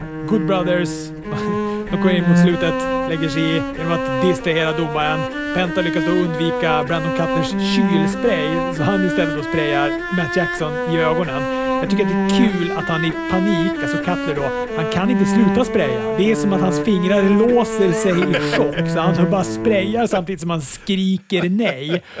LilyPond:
\new Staff \with { instrumentName = "cello" } { \time 4/4 \tempo 4 = 96 dis2 gis4 g8 f8 | c'4 cis'4 c'4 ais4 | c'8 d'8 dis'4 b4 c'4 | g4 c'4 d'4 e'4 |
f'4 b4 c'4 g4 | g'8 f'8 e'4 d'8 cis'8 b8 a8 | g4 a4 d4 gis4 | a4 d4 e4 a,4 | }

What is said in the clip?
Good Brothers. De kommer in mot slutet, lägger sig i genom att distrahera domaren. Penta lyckas då undvika Brandon Cutlers kylspray, så han istället då sprayar Matt Jackson i ögonen. Jag tycker att det är kul att han i panik, alltså Cutler då, han kan inte sluta spraya. Det är som att hans fingrar låser sig i chock, så han bara sprayar samtidigt som han skriker nej.